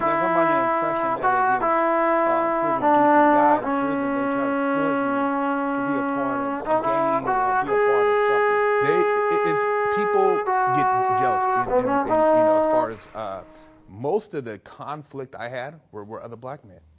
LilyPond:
\new Staff \with { instrumentName = "trombone" } { \time 4/4 \tempo 4 = 149 e'2. fis'4 | e'2. d'4~ | d'4 cis'2.~ | cis'1~ |
cis'8 dis'8 e'4 fis'4 gis'4~ | gis'1~ | gis'2 fis'2~ | fis'4 b8 cis'8 dis'2 | }